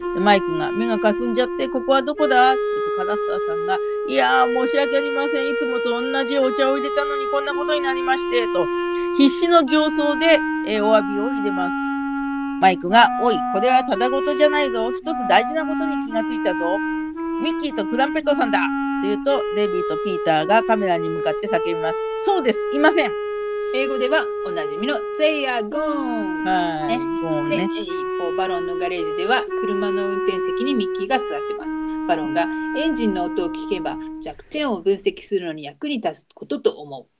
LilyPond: \new Staff \with { instrumentName = "clarinet" } { \time 4/4 \tempo 4 = 56 f'2 gis'2 | ais'2 gis'4 f'4~ | f'4 dis'4 cis'2 | b4 fis'4 b8 cis'8 dis'4 |
e'8 dis'8 cis'4 gis'4 fis'8 gis'8 | a'4 gis'2. | dis'4 e'4 fis'4 gis'8 fis'8~ | fis'4 gis'8 dis'2~ dis'8 | }